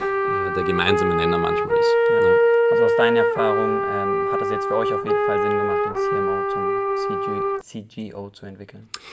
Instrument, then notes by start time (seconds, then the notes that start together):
trombone
0.00 G4
0.86 G#4
1.68 A#4
3.35 G4
5.06 G#4
5.94 G4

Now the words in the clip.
äh, der gemeinsame Nenner manchmal ist. Ja. Ne? Also aus deiner Erfahrung ähm, hat es jetzt für euch auf jeden Fall Sinn gemacht, den CMO zum CG, CGO zu entwickeln?